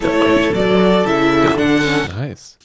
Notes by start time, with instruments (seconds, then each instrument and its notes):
0.00 cello A3, viola E4, violin A4 C#5
0.53 cello F#3, viola F#4, violin D5
1.05 cello C#3, viola E4, violin E5
1.54 cello D3, viola D4, violin F#5
1.83 viola C#4